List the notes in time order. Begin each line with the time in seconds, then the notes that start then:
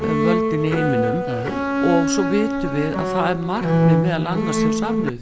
0.00 A3
0.73 B3
1.49 C#4
2.92 F#3
3.63 E3
4.35 A3